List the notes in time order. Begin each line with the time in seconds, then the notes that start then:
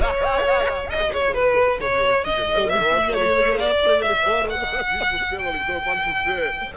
0.02 C#5
0.90 D#5
1.12 C#5
1.34 B4
1.81 C#5
2.24 D#5
2.69 E5
3.13 C#5
3.59 D5
4.02 E5
4.49 F#5
5.37 G5